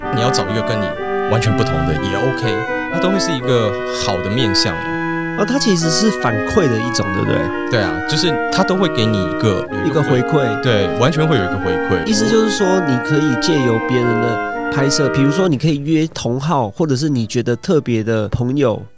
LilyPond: <<
  \new Staff \with { instrumentName = "clarinet" } { \time 4/4 \tempo 4 = 124 g'4 d''2 e''4 | g''4 fis''4 e''4 dis''4~ | dis''4 gis''2. | fis''8 b''16 fis''16 gis''2. |
fis''4 f''4 dis''2 | gis''8 fis''8 f''4 dis''4 f''4 | g''4 gis''2 g''4~ | g''4 f''4. dis''4. | }
  \new Staff \with { instrumentName = "trumpet" } { \time 4/4 d'2 g'2~ | g'4 c''8 b'4 a'8 b'4~ | b'2.~ b'8 cis''8 | dis''2 cis''4 b'8 ais'8~ |
ais'1 | gis'1 | ais'4 gis'4 ais'2 | c''2 ais'2 | }
  \new Staff \with { instrumentName = "clarinet" } { \time 4/4 b4 a4 b4 c'4 | e'4. dis'8 e'4 fis'4~ | fis'4 e'2. | fis'4 gis'8 fis'8 e'8 dis'8 f'4~ |
f'8 dis'4 d'8 fis'4. f'8 | dis'4 cis'4 c'4 cis'4~ | cis'4 dis'4 ais4 dis'4~ | dis'2 d'4 g'4 | }
  \new Staff \with { instrumentName = "tuba" } { \time 4/4 g4 fis4 g4 c4 | c'8 b8 a8 b8 c'4 b4~ | b4 e'4 e2 | b4 c'4 cis'4 d'4 |
dis'4 ais4 dis4 dis'8 cis'8 | c'4 ais4 gis4 cis'8 c'8 | ais4 c'4 d'4 dis'8 d'8 | c'8 ais8 gis4 ais4 dis4 | }
>>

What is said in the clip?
你要找一个跟你 完全不同的也 OK，它都会是一个好的面相了。它其实是反馈的一种，对不对？对啊，就是它都会给你一个有一个回馈，对，完全会有一个回馈。意思就是说，你可以借由别人的拍摄，比如说你可以约同号，或者是你觉得特别的朋友，